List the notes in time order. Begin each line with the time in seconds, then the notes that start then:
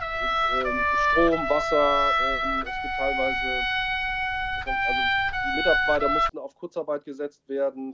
0.00 E5
0.64 D5
1.31 E5
2.65 F#5
4.66 G5
5.32 F#5
5.99 E5